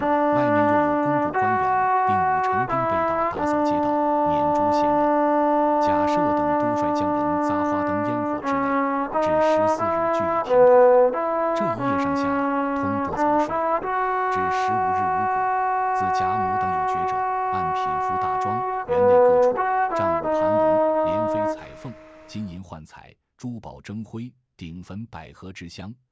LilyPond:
\new Staff \with { instrumentName = "trombone" } { \time 4/4 \tempo 4 = 89 d'2 fis'2 | e'4 d'2.~ | d'1~ | d'8 cis'4 dis'4 e'4 b8~ |
b8 e'4 cis'2 d'8 | e'8 fis'2.~ fis'8~ | fis'1 | b4 fis'8 e'8 dis'2 | }